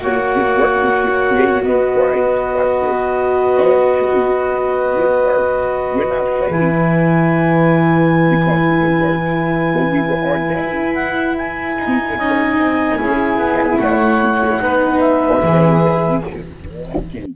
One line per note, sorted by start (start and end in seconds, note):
0.00 1.62 A#3
0.00 6.49 F#4
0.00 1.64 C#5
0.00 1.62 F#5
1.62 6.49 B3
1.62 12.18 B4
1.62 6.48 D#5
6.50 10.55 E3
6.50 12.19 E4
6.50 10.94 G#5
10.55 11.77 E4
10.94 11.35 F#5
11.37 13.79 G#5
11.77 12.17 D#4
12.17 12.58 C#4
12.17 12.98 D#4
12.17 12.98 D#5
12.58 12.98 C4
12.98 13.37 C#4
12.98 14.59 E4
12.98 13.79 G#4
13.37 13.77 B3
13.79 14.60 A3
13.79 14.61 C#5
13.79 14.99 F#5
14.59 15.42 B3
14.59 15.40 D#4
14.59 16.23 B4
14.99 16.21 E5
15.42 16.23 E3
15.42 16.26 G#4